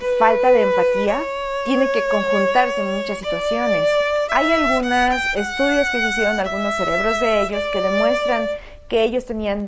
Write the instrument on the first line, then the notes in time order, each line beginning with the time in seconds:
violin
0.00 B4
1.07 C#5
3.23 D5
4.29 E5
4.82 F#5
5.11 G5
5.36 F#5
6.44 E5
7.52 D5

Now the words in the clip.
falta de empatía, tiene que conjuntarse muchas situaciones. Hay algunos estudios que se hicieron algunos cerebros de ellos que demuestran que ellos tenían